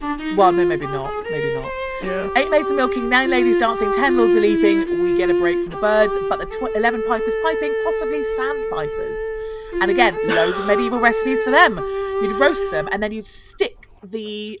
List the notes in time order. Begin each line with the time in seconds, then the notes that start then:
0.01 D4
0.18 D#4
0.40 F4
0.82 G4
1.04 G#4
1.25 A#4
1.63 C5
2.04 G4
3.23 F4
3.65 G4
4.05 F4
4.46 E4
4.86 F4
5.72 G4
6.50 A4
9.72 F4
10.12 A4
10.53 G4
10.95 A4
11.76 G4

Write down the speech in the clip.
Well, no, maybe not. Maybe not. Yeah. Eight maids of milking, nine ladies dancing, ten lords a leaping. We get a break from the birds, but the tw- eleven pipers piping, possibly sandpipers. And again, loads of medieval recipes for them. You'd roast them, and then you'd stick the